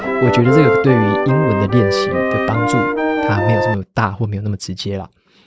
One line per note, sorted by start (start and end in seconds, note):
0.00 0.24 C4
0.00 0.23 E4
0.00 0.45 G4
0.00 0.42 E5
0.23 0.44 B3
0.23 0.43 D4
0.43 0.86 A3
0.43 0.85 C4
0.43 0.86 A4
0.43 0.86 F5
0.86 1.28 B3
0.86 1.26 D4
0.86 1.69 G4
0.86 1.27 D5
1.26 1.69 C4
1.26 1.68 D#4
1.26 1.69 C5
1.68 2.11 G3
1.68 2.51 G4
1.68 2.08 B4
1.68 2.12 D5
2.08 2.52 C4
2.08 2.49 C5
2.08 2.53 D#5
2.52 2.93 D4
2.52 2.95 F4
2.52 3.38 A#4
2.52 2.94 F5
2.93 3.34 D#4
2.93 3.16 D#4
2.93 3.36 G5
3.16 3.35 D4
3.35 3.74 D#4
3.35 3.74 F4
3.35 3.74 C5
3.35 3.74 A5